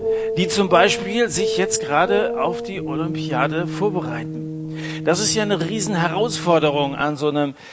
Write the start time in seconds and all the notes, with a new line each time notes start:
0.00 A3
0.68 A#3
1.35 A3
2.05 A#3
2.73 D#3